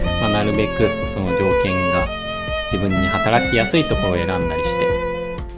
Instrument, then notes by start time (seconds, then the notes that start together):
violin
0.03 D#5
0.41 C#5
1.25 B4
1.66 C#5
2.06 D#5
2.89 E5
3.30 F#5
3.73 D#5
4.14 B4